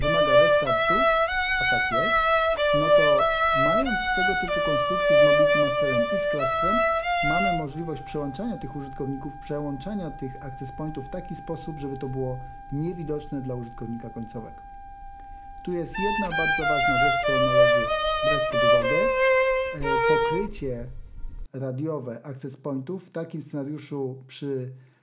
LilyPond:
\new Staff \with { instrumentName = "violin" } { \time 4/4 \tempo 4 = 94 d''4 e''4 fis''4 e''4 | d''4 e''4 fis''4 d''4~ | d''2 e''4 f''4 | g''1~ |
g''1~ | g''1~ | g''4 a''8 g''8 f''4 d''4 | dis''4 d''8 c''4. ais'4 | }